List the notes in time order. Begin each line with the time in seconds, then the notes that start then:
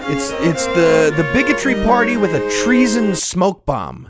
0.00 C#4 G#4 F5
0.29 C4 A#4 D#5
0.52 A#3 C4 C5 F5
0.84 A3
1.08 A#3 F4 A#4 C#5
1.34 G#3
1.61 G3 D#4 D#5
1.89 C#5
2.13 G#3 G#4 C5
2.90 G4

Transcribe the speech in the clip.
It's it's the the bigotry party with a treason smoke bomb.